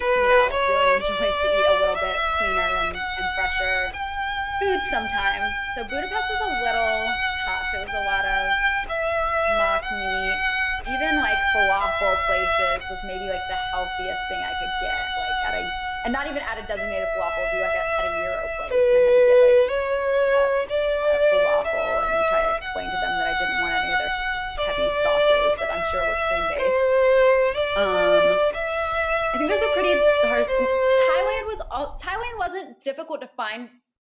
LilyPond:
\new Staff \with { instrumentName = "violin" } { \time 4/4 \tempo 4 = 61 b'8 cis''8 d''4 e''4 fis''4 | g''2 fis''2 | g''4 e''4 fis''4 g''4 | e''4 fis''2.~ |
fis''4 e''2 b'4 | cis''4 d''4 e''4 fis''4~ | fis''4 d''4 e''4 c''4 | d''4 e''4 d''4 c''4 | }